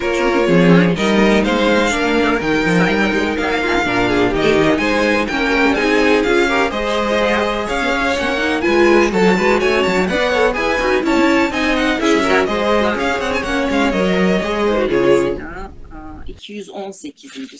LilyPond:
<<
  \new Staff \with { instrumentName = "violin" } { \time 4/4 \tempo 4 = 125 cis''2 dis''4 f''4~ | f''4 g''2 f''4~ | f''4 dis''4 gis''4 g''4 | gis''4 f''4 dis''2 |
f''4 fis''4 gis''4 a''4 | gis''8 a''8 fis''4 gis''4 a''4 | gis''8 fis''8 e''4 dis''4 f''8 fis''16 gis''16 | fis''8 f''8 dis''2 cis''4 | }
  \new Staff \with { instrumentName = "violin" } { \time 4/4 ais'4 gis'4 ais'4 c''4 | ais'2.~ ais'8 f'8 | ais'8 gis'8 g'4 c''4 ais'4 | gis'4. ais'8 c''2 |
cis''2 b'4 a'8 b'8 | cis''4 d''8 cis''8 b'4 cis''4 | dis''4 gis'8 ais'8 c''4 cis''4~ | cis''2~ cis''8 c''8 gis'4 | }
  \new Staff \with { instrumentName = "viola" } { \time 4/4 f'2 dis'2 | d'4 dis'2. | d'4 dis'2 cis'4 | dis'4 f'8 g'8 gis'2~ |
gis'4 cis'8 dis'8 f'4 fis'4~ | fis'4 b'8 a'8 gis'8 fis'8 e'4 | dis'4 e'8 fis'8 gis'2 | cis'4 ais'4 gis'8. fis'16 f'4 | }
  \new Staff \with { instrumentName = "cello" } { \time 4/4 ais4 f4 g4 gis4 | ais4 dis8 f8 g8 gis8 ais4 | ais,4 dis4 gis4 ais4 | c'4 cis'4 gis2 |
cis'4 ais4 gis4 fis8 gis8 | a8 fis8 b4 e'8 dis'8 cis'4 | c'4 cis'4 gis4 cis'8 c'8 | ais8 gis8 fis4 gis4 cis4 | }
>>